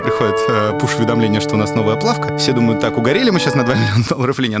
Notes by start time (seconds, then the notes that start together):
0.00 A3 E4 A4 C#5
0.68 D3 D4 F#5
2.64 D4
3.29 B3 B4 G#5